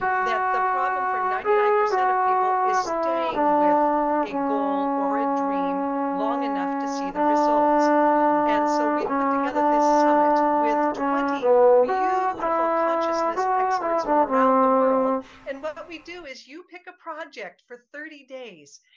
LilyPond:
\new Staff \with { instrumentName = "trombone" } { \time 4/4 \tempo 4 = 126 fis'2. gis'4 | fis'2 e'4 d'4~ | d'4 cis'2.~ | cis'2. d'4~ |
d'2. cis'4 | d'2. cis'4 | b4 fis'4 e'2 | fis'4 e'8 d'8 c'2 | }